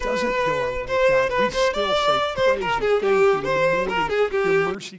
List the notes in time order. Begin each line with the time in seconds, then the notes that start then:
0.00 B4
0.87 C5
1.29 B4
1.52 C5
1.73 D5
2.35 C5
2.61 A#4
2.80 G#4
3.02 G4
3.44 C5
3.88 A#4
4.09 G#4
4.31 G4